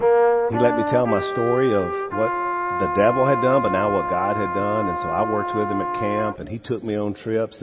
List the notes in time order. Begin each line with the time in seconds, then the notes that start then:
0.00 A#3
0.52 D4
1.04 G4
2.10 F4